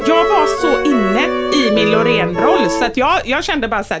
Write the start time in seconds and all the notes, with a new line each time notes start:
0.00 A3 A4 C#5 E5
0.27 G4
0.57 A#3 F#4 F#5
0.90 E5
1.17 B3 D5
1.72 E3 G#4 B4
2.33 A3 E4 A4 C#5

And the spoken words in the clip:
Jag var så inne i min Loreen-roll så att jag, jag kände bara så här,